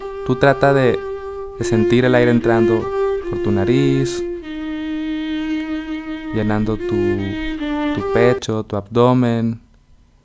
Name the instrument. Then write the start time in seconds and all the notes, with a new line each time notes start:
viola
0.00 G4
1.60 F4
2.00 D#4
2.42 F4
2.80 G4
3.23 F4
4.41 D#4
6.79 F4
7.18 D#4
7.59 D4
7.99 G4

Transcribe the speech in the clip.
Tú trata de, de sentir el aire entrando por tu nariz, llenando tu, tu pecho, tu abdomen,